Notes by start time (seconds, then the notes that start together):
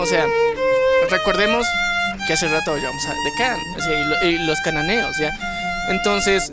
0.00 A#4
0.56 C5
1.08 D#5
1.59 F5
2.19 G5
2.44 G#5
2.67 A#5
3.78 F5
4.30 G5
5.39 F5